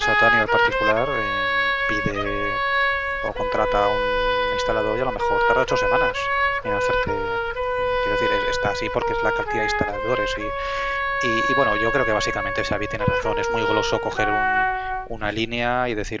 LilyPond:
\new Staff \with { instrumentName = "oboe" } { \time 4/4 \tempo 4 = 127 gis'4 ais'8 c''8 cis''2~ | cis''8 dis''16 cis''2~ cis''16 b'4~ | b'2. ais'4 | b'4 cis''4 b'4 ais'4 |
b'2. ais'4 | gis'4 c''4 cis''2~ | cis''2.~ cis''8 b'8 | ais'2 fis'2 | }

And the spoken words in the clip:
sobre todo a nivel particular, eh, pide o contrata a un instalador y a lo mejor tarda ocho semanas en hacerte eh, quiero decir, está así porque es la cantidad de instaladores. Y, y, bueno, yo creo que básicamente Xavi tiene razón. Es muy goloso coger una línea y decir,